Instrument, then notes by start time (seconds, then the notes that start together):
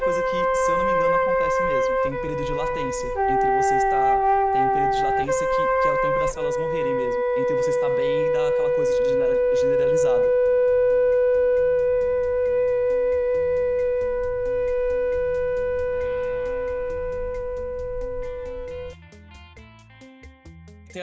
flute
0.00 C5
2.10 B4
3.15 G4
5.26 C5
6.32 B4